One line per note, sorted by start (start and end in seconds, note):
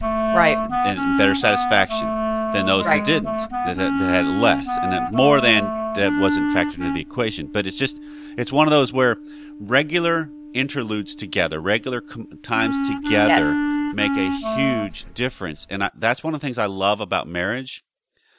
0.01 0.69 A3
0.69 0.93 B3
0.94 1.40 C#4
1.40 1.86 B3
1.88 2.76 A3
2.76 3.22 G#3
3.23 3.46 A3
3.50 3.73 B3
3.74 4.64 C#4
4.64 5.10 B3
5.12 6.02 A3
6.02 6.72 D4
6.77 6.97 C#4
6.97 12.53 D4
12.53 13.00 C#4
13.02 13.95 D4
13.96 14.41 C#4
14.41 14.87 A3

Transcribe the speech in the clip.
right and better satisfaction than those Right. that didn't that had, that had less and more than that wasn't factored into the equation but it's just it's one of those where regular interludes together regular com- times together yes. make a huge difference and I, that's one of the things i love about marriage